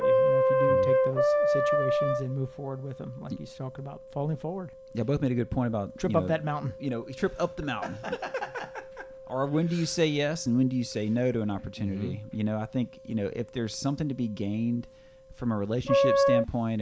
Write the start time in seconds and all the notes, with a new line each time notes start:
0.00 C5
1.15 D5
2.27 C5
15.86 C#5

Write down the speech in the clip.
you. You know, if you do take those situations and move forward with them, like he's talking about, falling forward, Yeah, both made a good point about trip up know, that mountain. you know, trip up the mountain. or when do you say yes and when do you say no to an opportunity? You know, I think, you know, if there's something to be gained from a relationship standpoint,